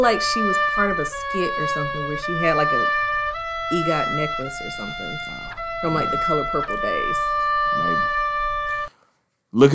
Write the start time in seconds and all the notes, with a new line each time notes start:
0.02 D5
1.11 C#5
2.22 D5
3.33 E5
4.43 F5
5.56 E5
6.67 D5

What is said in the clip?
like she was part of a skit or something where she had like a EGOT necklace or something Oh, from like the color purple days. maybe. Look